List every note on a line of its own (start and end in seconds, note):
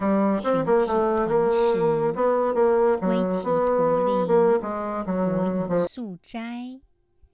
0.00 0.41 G3
0.43 0.64 C4
0.65 0.86 A#3
0.86 1.28 A3
1.28 2.14 A#3
2.15 2.54 B3
2.54 2.97 A#3
3.01 3.43 F#3
3.43 4.27 B3
4.27 4.59 A#3
4.62 5.05 G#3
5.06 5.68 F#3
5.68 5.87 F3